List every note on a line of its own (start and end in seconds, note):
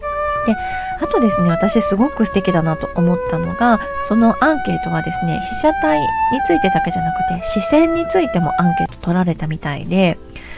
0.01 0.49 D5
0.49 0.98 F#5
0.99 1.48 D5
1.48 1.71 E5
1.71 1.96 D5
1.99 2.95 C#5
2.95 3.44 B4
3.44 4.41 C#5
4.41 5.64 F#5
5.66 5.90 G5
5.90 6.38 A5
6.38 6.87 G5
6.87 7.36 F#5
7.39 8.37 E5
8.37 8.62 F#5
8.62 8.86 G5